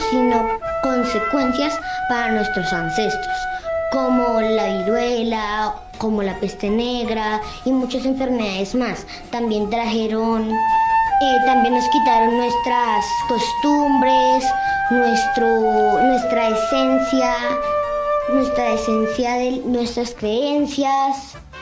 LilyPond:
\new Staff \with { instrumentName = "flute" } { \time 4/4 \tempo 4 = 100 a'4 e''2 fis''4~ | fis''2 e''2~ | e''8 fis''2.~ fis''8~ | fis''1~ |
fis''4. a''4 g''4 a''8~ | a''8 ais''2~ ais''8 a''4 | g''2 fis''4 e''4~ | e''4 d''2. | }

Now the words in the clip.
sino consecuencias para nuestros ancestros, como la viruela, como la peste negra y muchas enfermedades más. También trajeron, eh, también nos quitaron nuestras costumbres, nuestro, nuestra esencia, nuestra esencia de nuestras creencias,